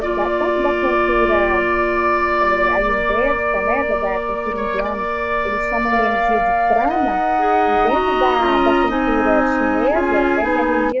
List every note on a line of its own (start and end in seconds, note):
0.00 6.87 A#3
0.00 2.79 F4
0.00 5.85 D5
0.00 4.56 D5
2.79 7.37 A#4
4.56 4.81 C#5
4.84 6.87 D5
5.89 6.90 F5
6.88 8.40 D#4
6.88 9.90 D#5
6.88 7.88 F#5
7.38 7.89 G#4
7.88 8.38 F#4
7.88 8.90 A#5
8.38 8.89 C#4
8.38 8.88 F4
8.88 9.90 C4
8.88 9.90 D#4
8.88 10.92 G#5
9.90 10.42 C#4
9.90 10.40 F4
9.90 10.91 G#4
10.40 10.92 B3
10.40 10.91 D#4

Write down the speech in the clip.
da, tanto da cultura é, ayurvédica, né, da, da, cultura indiana, eles chamam energia de prana. Dentro da, da cultura chinesa, essa energia